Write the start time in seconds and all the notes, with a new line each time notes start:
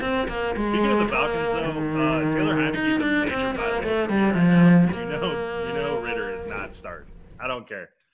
0.00 C4
0.28 A#3
0.56 G#3
1.08 A#3
1.64 D#3
2.73 D#4
3.00 D4
3.30 C4
3.55 A#3
3.83 A3
4.09 G3
4.34 F3
4.92 A#3